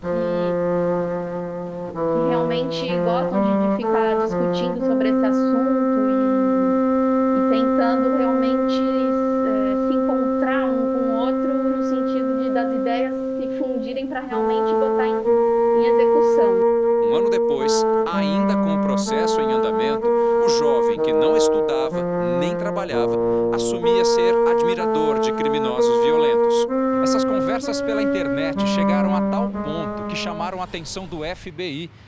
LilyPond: \new Staff \with { instrumentName = "bassoon" } { \time 4/4 \tempo 4 = 63 f2 e4 f8 g8 | a8 f8 c'2.~ | c'1~ | c'2. a4 |
ais2~ ais8 a8 g4 | a4 ais4 dis4 f4 | ais,4 ais4 a4 ais4 | c'4 cis'4 g4 gis4 | }